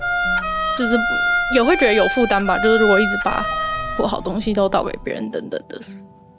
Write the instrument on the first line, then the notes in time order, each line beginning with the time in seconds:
oboe
0.00 F5
0.41 D#5
0.80 F5
1.61 G5
2.44 F5
3.25 D#5